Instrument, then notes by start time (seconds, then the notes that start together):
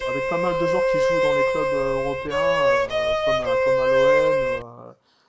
violin
0.00 C5
2.30 C#5
2.90 D#5
3.45 C5